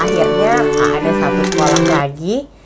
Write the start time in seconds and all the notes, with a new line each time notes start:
0.00 D3 A3 F#4 D5
0.50 D4 A4
1.00 G3 G4 B4
1.26 F#3
1.52 E3 E4 C5